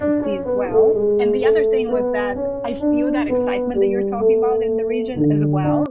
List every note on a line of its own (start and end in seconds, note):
0.00 0.21 D4
0.21 0.45 C#4
0.45 0.68 B3
0.72 0.94 A3
0.94 1.40 G#3
1.40 1.87 A3
1.88 2.35 B3
2.35 2.80 C#4
2.80 3.27 D4
3.29 3.74 B3
3.74 4.19 G3
4.19 5.13 A3
5.16 5.63 D3
5.63 5.86 D4